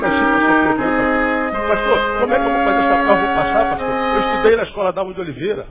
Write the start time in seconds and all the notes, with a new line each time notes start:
0.00 C#4 D#4 G4 A#4
0.40 D#4
0.77 C4 G#4 D#5
1.51 G#3 G#4 C5
2.26 C#4 C#5 F5
3.03 F#5
3.77 C4 D#5 G#5